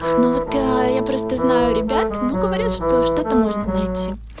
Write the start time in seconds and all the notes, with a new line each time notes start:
0.00 E3
0.46 A2
1.36 E3
1.87 A3
2.09 G#3
2.32 F#3
2.79 E3
3.23 A3
3.46 G#3
3.66 F#3